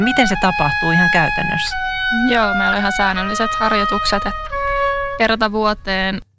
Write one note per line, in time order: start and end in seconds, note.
0.00 0.34 F#5
0.34 1.70 G#5
1.70 2.40 F#5
2.41 2.76 F5
2.77 3.12 F#5
3.14 4.50 D#5
4.50 5.19 C#5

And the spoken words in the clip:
Miten se tapahtuu ihan käytännössä? Joo, meillä on ihan säännölliset harjoitukset, että kerta vuoteen